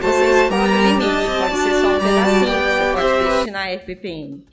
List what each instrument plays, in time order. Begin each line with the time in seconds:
0.00 cello A3, viola F#4, violin C5 A5
0.49 cello G3, viola G4, violin A#4 A#5
0.98 cello D4, violin D#5 A5
1.27 cello C4
1.47 cello D4, viola F#4, violin D5
1.99 cello G3, viola G4, violin A#5
2.22 viola F#4, violin A5
2.46 cello B3, viola G4, violin G5
2.96 cello C4, violin C5 E5
3.24 violin B4